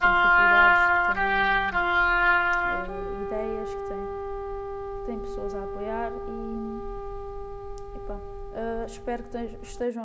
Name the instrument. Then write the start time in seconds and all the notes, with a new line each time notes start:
oboe
0.00 F4
1.15 G4
1.72 F4
2.87 G4